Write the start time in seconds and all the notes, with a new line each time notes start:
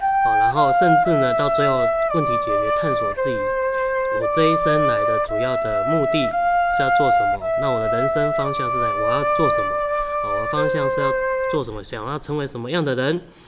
0.00 G5
0.55 F5
1.04 E5
2.09 D5
3.16 C5
4.21 D5
5.27 E5
6.31 F5
7.40 E5
8.44 D5
10.55 C5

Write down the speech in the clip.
哦，然后甚至呢，到最后问题解决，探索自己，我这一生来的主要的目的是要做什么？那我的人生方向是在？我要做什么？哦，我的方向是要做什么？想要成为什么样的人？